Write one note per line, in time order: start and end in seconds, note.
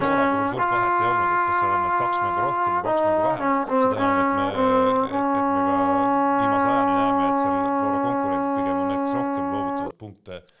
0.00 0.56 C#4
0.58 2.84 F4
2.84 3.38 D#4
3.38 3.67 C#4
3.67 3.96 C4
3.96 4.53 C#4
4.53 5.09 C4
5.09 9.90 C#4